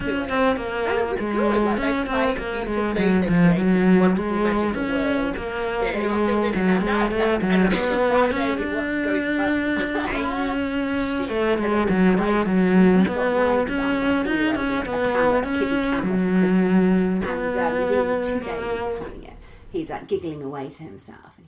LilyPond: \new Staff \with { instrumentName = "cello" } { \time 4/4 \tempo 4 = 101 cis'8 c'8 ais4 gis4 cis'8 c'8 | ais8 gis8 fis8 f8 fis4 gis4 | cis'4 ais4 gis4 fis8 gis8 | a8 fis8 b4 cis'8 d'4.~ |
d'4 cis'2 a8 gis8 | fis8 gis8 fis4 b4 cis'4 | dis'8 cis'8 b4 cis'4 fis4~ | fis4 b2 ais4 | }